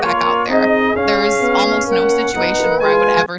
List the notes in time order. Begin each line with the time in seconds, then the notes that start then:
0.00 A#3 F4 A#4 C#5
0.48 C4 D#4 G#4 D#5
0.95 C#4 F5
1.40 B3
1.86 A#3 F#5
1.93 A#4
2.34 B3 D#4 B4
2.60 A#3
2.79 G#3 F4 G#5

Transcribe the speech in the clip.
back out there there's almost no situation where I would ever